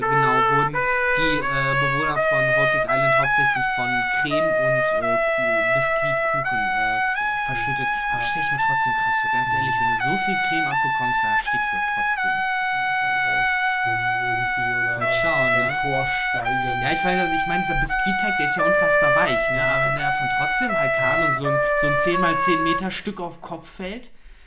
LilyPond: \new Staff \with { instrumentName = "trumpet" } { \time 4/4 \tempo 4 = 84 a'4 b'4 cis''4 dis''4 | e''8 gis''8 fis''4 dis''4 e''4~ | e''4 fis''4 gis''2 | a''2 fis''4 a''4 |
gis''4 fis''2.~ | fis''4 e''4 fis''4 g''4~ | g''4 fis''4 d''4 e''4 | fis''4 e''4 d''4 cis''4 | }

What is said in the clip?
äh, genau, wurden die äh, Bewohner von Cake Island hauptsächlich von Creme und äh, Biskuitkuchen äh, verschüttet. Aber ja. stelle ich mir trotzdem krass vor, ganz mhm. ehrlich, wenn du so viel Creme abbekommst, dann erstickst du trotzdem muss halt rausschwimmen irgendwie oder halt schauen, ne? emporsteigen. Ja, ich meine, ich mein, dieser Biskuitteig, der ist ja unfassbar weich, ne? Aber wenn der davon trotzdem halt, keine Ahnung, so ein, so ein 10x10 Meter Stück auf Kopf fällt,